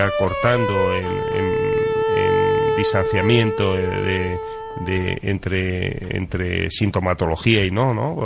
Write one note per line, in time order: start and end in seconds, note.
0.00 0.26 D5
0.28 0.53 C#5
0.53 1.01 B4
1.01 5.15 A4